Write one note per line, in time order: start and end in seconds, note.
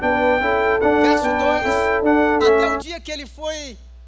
0.00 0.40 B3
0.00 0.40 D4
0.00 0.41 B4
0.00 0.80 G5
0.40 0.80 C#4
0.40 0.81 E4
0.40 1.21 A4
0.80 1.22 D4
0.80 1.63 D4
0.80 1.21 F#5
1.21 1.62 B3
1.21 1.59 B4
1.21 2.03 G5
1.59 2.02 C#4
1.59 2.04 E4
1.59 2.80 A4
2.02 2.40 D4
2.02 2.43 D4
2.02 2.40 F#5
2.40 2.80 A3
2.40 2.82 C#4
2.40 2.80 E5